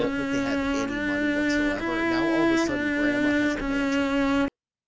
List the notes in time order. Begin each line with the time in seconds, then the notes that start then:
0.00 C#4
0.88 D4
1.79 E4
2.67 D4
3.59 C#4